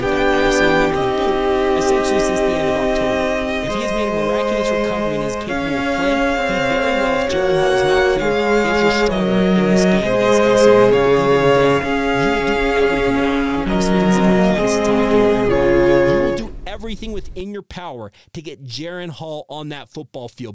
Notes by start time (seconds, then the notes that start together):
0.00 B3 D4 G4 G5
0.92 C4 D#4 D#5
3.67 G#3 G#4 C5
5.47 C#4 C#5 F5
6.37 C4
7.29 A#3 F#4 F#5
8.19 G#3 G#4 F5
9.10 F#3 A#4 D#5
10.01 G#3 G#4 C5
10.91 C#3 C#5 F5
11.82 C#4 G#4
13.64 F#3 A#4 D#5
14.11 C4
14.36 A#3
14.55 G#3 C4 G#4
15.47 C#3 F4 C#5